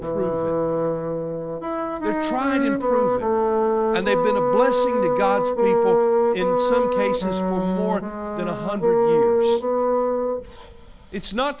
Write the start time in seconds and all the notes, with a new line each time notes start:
0.00 E3
1.60 E4
2.00 D#4
2.39 C#4
2.79 B3
3.20 A3
4.03 B3
5.55 A#3
6.38 B3
7.20 F#3
8.00 G#3
8.80 A#3
9.59 B3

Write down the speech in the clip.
proven. They're tried and proven. And they've been a blessing to God's people in some cases for more than a hundred years. It's not